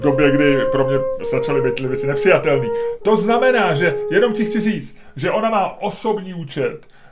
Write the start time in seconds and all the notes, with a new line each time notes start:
0.00 C5
1.19 A#4
1.82 G#4
2.38 A#4
3.01 G#4